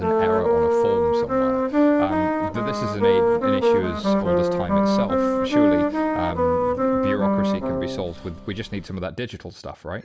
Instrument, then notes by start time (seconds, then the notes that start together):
bassoon
0.00 A3
0.42 A#3
1.27 C4
1.71 D4
2.09 D#4
2.54 G#3
2.99 A#3
3.40 C4
3.60 A#3
3.81 G#3
4.03 G3
4.23 F3
4.68 G3
5.07 C4
5.50 D4
5.92 D#4
6.34 B3
6.76 C4
7.18 G3
7.59 C3